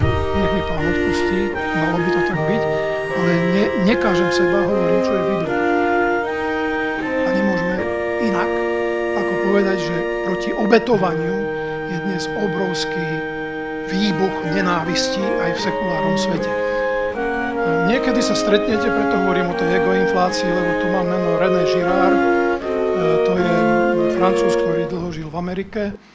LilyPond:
<<
  \new Staff \with { instrumentName = "clarinet" } { \time 4/4 \tempo 4 = 77 dis''4 ais''4 g''8 gis''8 ais''4~ | ais''4 gis''4 dis''4 f''4 | g''4 a''4 ais''2~ | ais''2 g''2~ |
g''2.~ g''8 gis''8 | ais''4 gis''4 fis''8 f''8 dis''4 | f''4 g''4 gis''4 dis''4 | f''4 dis''4 f''8. dis''16 cis''4 | }
  \new Staff \with { instrumentName = "horn" } { \time 4/4 ais'2. dis''4 | c''2. ais'4~ | ais'4 c''4 d''2~ | d''2 ais'2~ |
ais'2. c''4 | cis''4 c''4 ais'4. gis'8~ | gis'4 ais'4 c''2~ | c''8 ais'8 a'8 ais'8 c''4 ais'4 | }
  \new Staff \with { instrumentName = "viola" } { \time 4/4 g'4 f'4 dis'8 f'8 g'4~ | g'4 f'4 gis'8 g'8 f'4 | dis'2 f'2~ | f'2 dis'2~ |
dis'1~ | dis'2 cis'4 dis'4 | cis'2 dis'4 gis'8 fis'8 | f'4 fis'4 f'2 | }
  \new Staff \with { instrumentName = "double bass" } { \time 4/4 dis'4 d'4 dis'4 dis4 | e'4 f'4 c'4 d'4 | dis'4 c'4 ais2~ | ais2 dis2~ |
dis2 dis'8 d'8 c'8 ais8 | gis8 g8 gis4 ais4 c'4 | cis'4 ais4 gis2 | cis'4 c'8 ais8 a4 ais4 | }
>>